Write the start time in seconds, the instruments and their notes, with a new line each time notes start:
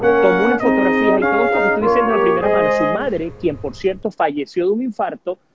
0.00 tuba A#3, trombone C#4, horn A#4, trumpet F#5
0.59 tuba C4, trombone D#4, horn G#4, trumpet D#5
1.20 tuba C#4, trombone C#4, trumpet F5
1.53 trombone D#4
1.81 tuba A#3, trombone F4, horn A#4, trumpet C#5
2.09 trombone G4
2.39 tuba G#3, trombone G#4, horn C5, trumpet D#5